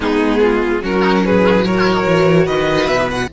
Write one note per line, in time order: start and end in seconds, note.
0.00 0.82 G#3
0.00 0.81 B3
0.00 0.40 D#4
0.00 0.83 G#4
0.41 0.82 F4
0.82 2.06 F#3
0.82 1.64 C#4
0.82 1.23 F#4
0.82 1.25 A#4
1.25 1.65 G#4
1.25 1.65 B4
1.64 3.28 F#4
1.64 2.45 A#4
1.64 2.47 C#5
2.06 2.47 E3
2.45 2.86 D#3
2.45 3.27 B4
2.45 2.87 D#5
2.86 3.28 B2
2.86 3.08 E5
3.10 3.28 F#5